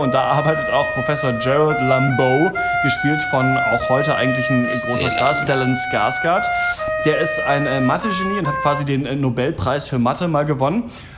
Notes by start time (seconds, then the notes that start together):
0.00 D#5
1.68 F5
2.09 F#5
2.54 F5
2.96 F#5
3.39 F5
3.79 D#5
5.04 F5
5.48 F#5
6.34 F5
6.77 D#5
8.00 C#5
8.44 C5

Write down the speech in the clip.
Und da arbeitet auch Professor Gerald Lambeau, gespielt von auch heute eigentlich ein großer Star, Stellan Skarsgård. Der ist ein äh, Mathe-Genie und hat quasi den äh, Nobelpreis für Mathe mal gewonnen.